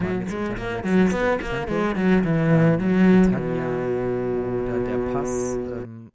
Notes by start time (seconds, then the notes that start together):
0.00 F#3
0.29 G#3
0.57 A#3
0.83 F#3
1.11 B3
1.41 A#3
1.67 G#3
1.95 F#3
2.23 E3
2.78 F#3
3.35 B2